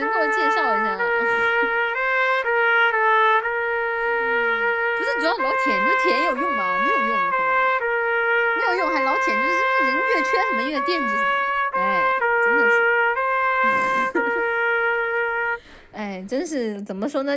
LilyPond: \new Staff \with { instrumentName = "trumpet" } { \time 4/4 \tempo 4 = 123 a'2 ais'2 | c''4 ais'4 a'4 ais'4~ | ais'2. c''4~ | c''4 cis''2 c''4 |
ais'2 c''2~ | c''2 cis''2 | c''4 ais'2 c''4~ | c''4 ais'2. | }